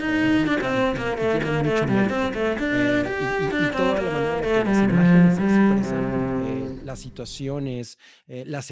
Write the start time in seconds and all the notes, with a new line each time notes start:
0.00 D#4
0.47 D4
0.60 C4
0.96 A#3
1.17 A3
1.42 A#3
1.64 A3
1.88 G3
2.09 C4
2.34 A3
2.59 D4
3.04 G4
3.51 D4
3.73 C4
3.97 A#3
4.43 A3
4.65 G3
4.90 F3
5.38 G3
5.82 C3